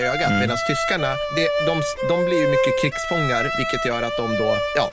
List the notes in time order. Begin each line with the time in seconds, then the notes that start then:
0.00 F5
0.47 E5
0.97 D5
1.96 C5
2.91 E5
3.92 D5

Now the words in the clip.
i ögat. Mm. Medan tyskarna, det, de, de blir ju mycket krigsfångar, vilket gör att de då, ja,